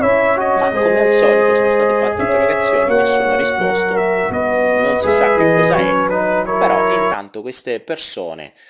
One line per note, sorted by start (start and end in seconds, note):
0.00 0.72 C#4
0.00 0.36 E4
0.00 0.71 C#5
0.00 0.37 E5
0.36 0.72 F#4
0.36 2.18 D#5
0.72 2.14 G#3
0.72 2.89 G#4
0.72 2.16 C5
2.18 2.87 C#4
2.18 3.60 C#5
2.18 2.89 E5
2.87 3.58 A#3
2.87 5.02 F#4
2.87 3.96 F#5
3.58 4.29 F#3
3.58 4.31 A#4
3.96 4.32 E5
4.29 5.01 B3
4.29 6.47 B4
4.29 5.04 D#5
5.02 5.36 G#3
5.02 5.74 G#4
5.02 5.38 E5
5.36 5.72 E3
5.36 5.72 D#5
5.72 7.14 F#3
5.72 6.10 C#4
5.72 6.08 C#5
6.09 6.45 D#4
6.09 6.45 B4
6.45 7.14 E4
6.45 7.14 A#4
6.45 7.14 C#5